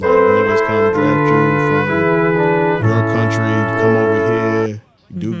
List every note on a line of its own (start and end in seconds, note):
0.01 0.94 A3
0.01 0.46 C4
0.01 0.48 B4
0.01 0.96 C5
0.46 0.93 E4
0.46 1.87 A4
0.93 1.88 D3
0.93 1.87 F4
0.93 2.82 B4
1.87 2.79 E3
1.87 2.34 E4
1.87 2.79 G#4
2.36 2.80 D4
2.79 3.73 A2
2.79 4.66 C#4
2.79 4.66 E4
2.79 4.66 A4
3.76 4.66 A3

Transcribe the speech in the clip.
Like niggas come draft you from your country, you come over here, you do mm-hmm.